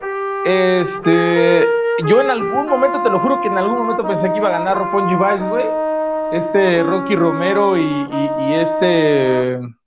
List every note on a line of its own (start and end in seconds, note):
0.01 1.02 G4
1.03 1.35 G#4
1.35 2.02 A#4
2.03 2.36 G#4
2.37 2.67 G4
2.67 4.01 F4
4.01 4.69 D#4
4.73 5.38 F4
5.38 6.73 D#4
6.75 8.10 C#4
8.10 9.44 D#4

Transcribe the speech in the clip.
Este, yo en algún momento, te lo juro que en algún momento pensé que iba a ganar Roppongi Vice, güey. Este Rocky Romero y, y- y este